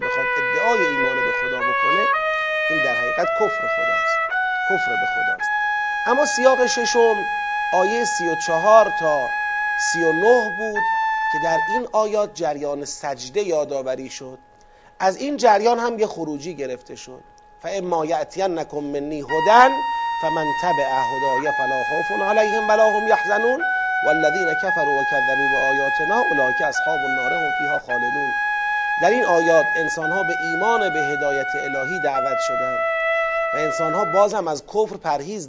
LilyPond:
\new Staff \with { instrumentName = "trumpet" } { \time 4/4 \tempo 4 = 56 b'4. cis''8 dis''4 e''4 | fis''4 gis''2.~ | gis''2 a''4 gis''4~ | gis''1~ |
gis''2 ais''2 | gis''2 fis''4 gis''4~ | gis''4 fis''4 gis''2 | fis''2 e''2 | }